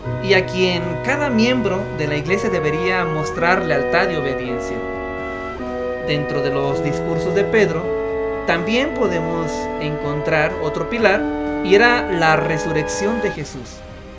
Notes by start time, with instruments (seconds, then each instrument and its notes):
0.00 tuba B2, trombone D#4, horn F#4, trumpet B4
2.25 tuba F#3, trombone A#3, trumpet C#5
3.34 trombone B3, tuba B3, trumpet D#5
4.44 tuba A#3, trombone C#4, trumpet E5
5.57 tuba B3, trombone B3, trumpet D#5
6.69 tuba E3, horn G#4, trumpet E5
7.79 tuba A3, trombone C#4, horn A4
8.90 tuba B3, trombone D4
9.99 tuba C#4, trombone E4
11.12 tuba D4, trombone D4, trumpet F#5
12.24 tuba G#3, horn B4, trumpet G#5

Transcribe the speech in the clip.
y a quien cada miembro de la iglesia debería mostrar lealtad y obediencia. Dentro de los discursos de Pedro también podemos encontrar otro pilar y era la resurrección de Jesús.